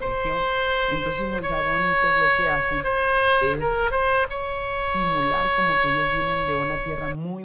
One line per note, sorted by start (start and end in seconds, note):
0.00 1.42 C5
1.42 2.83 C#5
2.83 3.55 C5
3.60 3.91 A#4
3.91 4.26 C5
4.30 7.15 C#5